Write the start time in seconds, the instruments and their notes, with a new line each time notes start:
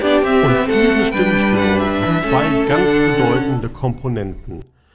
0.00 cello B3, viola D4, violin G4 D5
0.22 cello C4, viola C4, violin E5
0.46 cello B3
0.66 cello A3, violin A4 F#5
1.10 cello G3, viola D4, violin B4 G5
1.56 violin F#5
1.78 violin E5
2.05 cello E3
2.22 cello A3, viola C#4, violin A4
2.70 cello D3, viola D4, violin F#5
3.13 viola C#4